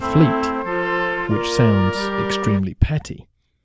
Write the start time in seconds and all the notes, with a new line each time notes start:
0.00 A3 C4 E4 C5
0.63 F3 F4 A4
1.29 A#3 A#4 D5
1.93 G3 G4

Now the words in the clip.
fleet, which sounds extremely petty.